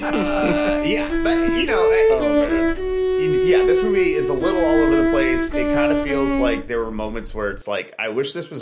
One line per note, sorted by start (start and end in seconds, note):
0.00 1.10 D4
1.10 1.65 E4
1.67 2.19 A4
2.19 2.47 D4
2.47 2.75 E4
2.76 4.40 F#4
4.40 5.50 E4
5.52 6.07 D4
6.07 6.62 C#4